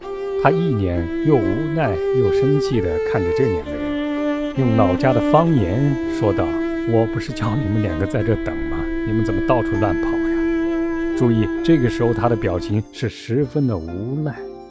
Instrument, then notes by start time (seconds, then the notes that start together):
viola
0.02 G4
0.93 E4
1.82 G4
2.72 A4
3.64 D4
4.55 C4
4.98 D4
5.46 E4
7.29 D#4
8.19 E4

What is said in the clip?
他一脸又无奈又生气地看着这两个人，用老家的方言说道。我不是叫你们两个在这等吗？你们怎么到处乱跑呀？注意，这个时候他的表情是十分的无奈，